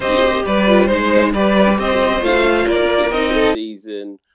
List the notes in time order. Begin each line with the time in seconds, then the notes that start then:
0.00 C4 G4 C5 D#5
0.45 G3 B4 D5
0.67 F4
0.85 G#3 D#4 C5
1.33 G3 G4 B4 D5
1.78 C4 C5 D#5
2.20 A3 F4 F5
2.66 A#3 A#4 D5
3.11 C4 D#4 D#5
3.34 A4